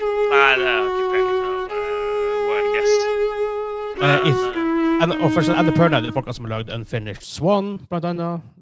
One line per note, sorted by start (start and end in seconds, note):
0.00 0.56 G#4
0.56 1.69 F#4
1.69 3.95 G#4
3.97 4.53 F#4
4.54 5.09 E4
5.09 6.22 D#4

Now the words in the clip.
Nei, det har jeg ikke peiling. Det var bare wild guess. Eh, Men, if- eh, An- Og for Annapurna er det folka som har lagd Unfinished Swan, blant annet.